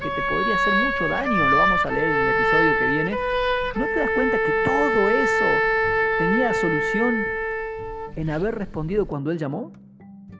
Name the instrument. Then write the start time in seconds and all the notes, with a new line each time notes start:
oboe
0.00 C#5
1.24 D5
1.88 A4
3.11 B4
3.74 A4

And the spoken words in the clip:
que te podría hacer mucho daño, lo vamos a leer en el episodio que viene, ¿no te das cuenta que todo eso tenía solución en haber respondido cuando Él llamó?